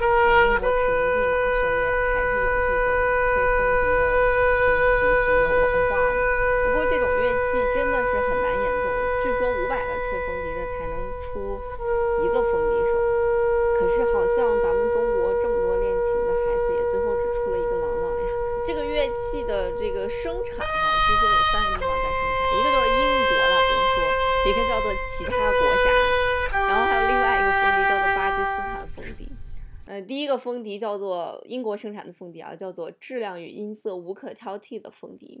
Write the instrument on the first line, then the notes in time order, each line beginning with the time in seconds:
oboe
0.00 A#4
0.61 B4
11.78 A#4
20.59 D#5
21.80 C5
25.30 B4
26.52 G4